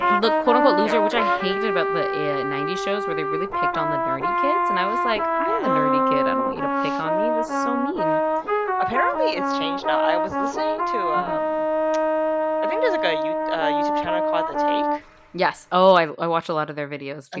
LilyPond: \new Staff \with { instrumentName = "trombone" } { \time 4/4 \tempo 4 = 128 f'8 dis'8 d'4 dis'8 f'8 g'4~ | g'2.~ g'8 f'8 | e'4 f'2 e'4 | c'2 cis'4 dis'4 |
cis'4 dis'4 gis'8 fis'8 f'8 dis'8 | cis'4 dis'4 cis'8 dis'8 f'4 | dis'1~ | dis'4 d'4 dis'4 d'4 | }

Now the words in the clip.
the quote unquote loser, which I hated about the uh, 90s shows where they really picked on the nerdy kids. And I was like, I'm the nerdy kid. I don't want you to pick on me. This is so mean. Apparently it's changed now i was listening to Mhm. um i think there's like a uh, youtube channel called the take Yes. Oh, I, I watch a lot of their videos too.